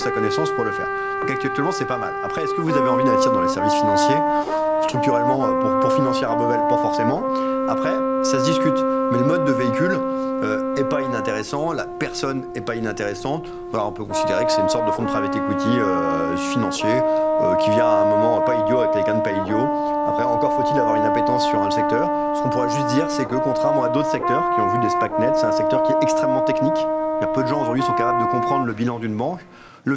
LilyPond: \new Staff \with { instrumentName = "trombone" } { \time 4/4 \tempo 4 = 67 g'2. c'4 | d'4 dis'8 d'8 c'4 d'4 | c'1~ | c'8. f'2. dis'16~ |
dis'8. cis'2 dis'4~ dis'16~ | dis'4.~ dis'16 d'2~ d'16~ | d'2 dis'4 f'4 | dis'2. f'4 | }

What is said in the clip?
sa connaissance pour le faire. Donc actuellement, c'est pas mal. Après, est-ce que vous avez envie d'investir dans les services financiers? Structurellement, pour, pour financier à Bevel, pas forcément. Après, ça se discute. Mais le mode de véhicule, euh, est pas inintéressant, la personne est pas inintéressante. Voilà, on peut considérer que c'est une sorte de fonds de private equity euh, financier euh, qui vient à un moment pas idiot avec quelqu'un de pas idiot. Après, encore faut-il avoir une appétence sur un secteur. Ce qu'on pourrait juste dire, c'est que contrairement à d'autres secteurs qui ont vu des SPAC nets, c'est un secteur qui est extrêmement technique. Peu de gens aujourd'hui sont capables de comprendre le bilan d'une banque. Le